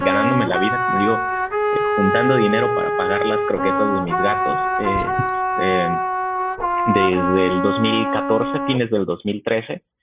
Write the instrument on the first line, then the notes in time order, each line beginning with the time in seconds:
trombone
0.00 C#4
0.53 F#4
1.51 G#4
3.56 C#4
4.09 F#4
4.84 F4
5.06 F#4
6.60 F4
7.12 C#4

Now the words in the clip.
ganándome la vida, como digo, eh, juntando dinero para pagar las croquetas de mis gatos. Eh, eh, desde el 2014, fines del 2013,